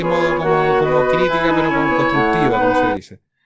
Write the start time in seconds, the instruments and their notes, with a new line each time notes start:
0.00 bassoon B3, clarinet F4, oboe G#4, flute C#5
0.40 bassoon A#3, clarinet F#4, oboe C#5, flute F#5
0.82 bassoon B3, oboe B4, flute D#5
1.27 clarinet E4, bassoon E4, flute G#5
1.48 bassoon D#4
1.69 bassoon C#4, oboe C#5
1.88 bassoon B3
2.12 bassoon A3, flute F#5
2.51 bassoon B3, clarinet D#4, oboe B4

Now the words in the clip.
en modo como, como crítica, pero con constructiva, como se dice.